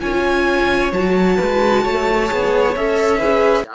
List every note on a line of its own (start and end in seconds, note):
0.00 0.91 C#4
0.00 0.91 F4
0.00 1.37 C#5
0.00 0.91 G#5
0.91 1.37 F#3
0.91 2.28 F#4
0.91 2.74 A5
1.37 1.85 G#3
1.37 1.82 B4
1.83 2.30 A3
1.83 3.18 C#5
2.28 2.76 B3
2.28 2.73 G#4
2.76 3.64 C#4
2.76 3.19 A4
2.76 3.64 E5
3.18 3.64 G#4
3.18 3.63 B4